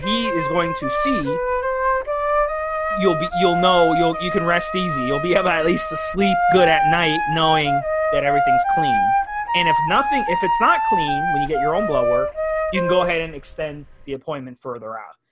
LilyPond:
\new Staff \with { instrumentName = "flute" } { \time 4/4 \tempo 4 = 146 c''2 d''4 b'4 | c''4 d''4 dis''2 | f''2 dis''2~ | dis''2. f''4 |
g''4 gis''4 g''8 f''8 dis''4 | f''4 g''4. gis''8 ais''4 | gis''4 ais''4 a''4 g''4 | f''8 dis''8 d''4 dis''4 c''4 | }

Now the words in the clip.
he is going to see, you'll be you'll know you'll you can rest easy. You'll be able at least to sleep good at night, knowing that everything's clean. And if nothing, if it's not clean when you get your own blood work, you can go ahead and extend the appointment further out.